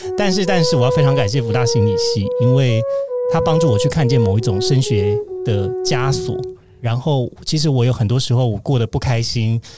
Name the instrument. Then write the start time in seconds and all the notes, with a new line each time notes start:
horn
0.00 F#4
0.43 B4
1.33 A#4
2.21 B4
2.65 C#5
3.07 B4
3.95 A#4
4.38 F#4
4.82 G#4
5.26 F#4